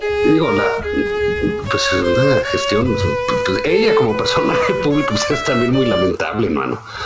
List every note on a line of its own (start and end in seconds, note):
0.00 0.41 G#4
0.41 0.81 A#4
0.82 1.63 G#4
1.65 2.02 C#5
2.02 2.43 C5
2.43 2.83 C#5
2.84 3.65 B4
3.67 4.08 A4
4.08 4.89 B4
4.91 5.10 C#5
5.10 5.30 D5
5.30 5.71 E5
5.73 6.11 D5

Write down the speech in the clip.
digo, la pues una gestión, pues, ella como personaje público pues, es también muy lamentable, mano.